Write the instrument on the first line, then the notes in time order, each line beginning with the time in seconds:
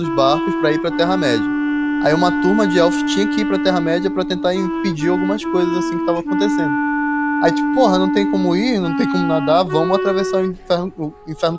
clarinet
0.00 E4
0.86 D4
4.52 E4
4.96 D4
5.40 E4
6.23 D4
8.78 C#4
9.66 F#4